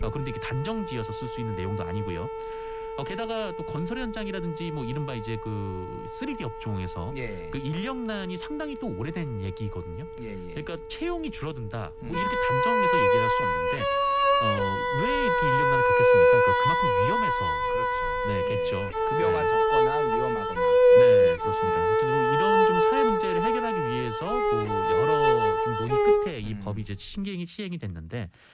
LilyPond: \new Staff \with { instrumentName = "violin" } { \time 4/4 \tempo 4 = 73 a'1~ | a'1~ | a'1~ | a'2~ a'8. b'4~ b'16~ |
b'8. cis''4 b'2~ b'16~ | b'2. a'4~ | a'4 b'4 a'2~ | a'4. gis'8 a'4. gis'8 | }